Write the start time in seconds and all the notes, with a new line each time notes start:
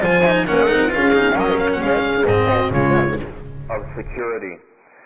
0.00 F3 F4 C5 G#5
0.25 D#4
0.46 A#3 C#4 A#4 F#5
0.67 C4 D#4
0.89 C#4 F4 G#4 F5
1.13 D#4
1.32 F#3 C#4 A#4 D#5
1.58 F5
1.72 F#5
1.81 G#3 G#4 F5
2.26 G#2 C4 D#5
2.52 F#4
2.71 C#3 G#3 F4 C#5